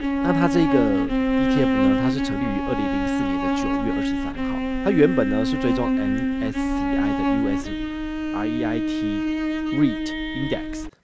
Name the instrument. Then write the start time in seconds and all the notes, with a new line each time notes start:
viola
0.00 C#4
1.08 C4
2.16 C#4
4.35 C4
6.53 C#4
7.64 D#4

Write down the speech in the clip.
那它这个 ETF 呢，它是成立于二零零四年的九月二十三号。它原本呢是追踪 MSCI 的 US REIT REIT Index。